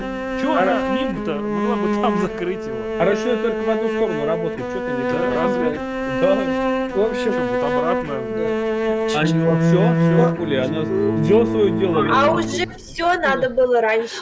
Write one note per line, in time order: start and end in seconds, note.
0.00 1.14 C4
1.14 2.27 G#3
2.27 4.58 A3
4.58 5.74 B3
5.75 6.90 C4
6.90 8.05 B3
8.06 9.20 A3
9.20 10.35 E3
10.37 12.68 A2